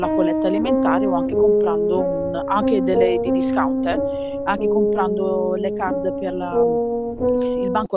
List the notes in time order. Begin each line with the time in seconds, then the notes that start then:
0.01 D#4
0.64 C4
1.30 G#3
1.96 C#4
2.60 C4
2.93 A#3
3.25 C4
3.93 C#4
4.58 G#3
5.86 C#4
6.52 A#3
7.20 B3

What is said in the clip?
la colletta alimentare o anche comprando un, anche delle di discount, eh, anche comprando le card per la- il banco